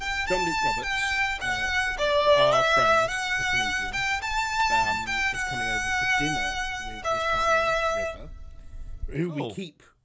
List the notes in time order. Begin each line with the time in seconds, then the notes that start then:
0.00 G5
0.27 A5
0.82 G5
1.40 F#5
1.98 D5
2.52 E5
3.08 F#5
3.93 G5
4.21 A5
5.06 G5
5.34 F#5
7.03 E5